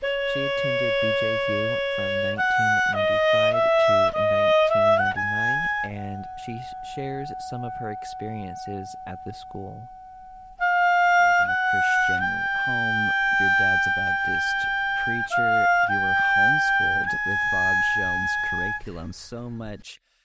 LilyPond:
\new Staff \with { instrumentName = "clarinet" } { \time 4/4 \tempo 4 = 102 cis''1 | fis''4 dis''4 e''4 dis''4 | e''8 fis''16 gis''4~ gis''16 fis''2~ | fis''1~ |
fis''2 f''4. fis''8~ | fis''8. g''2.~ g''16~ | g''2 f''4 g''4~ | g''4 gis''2. | }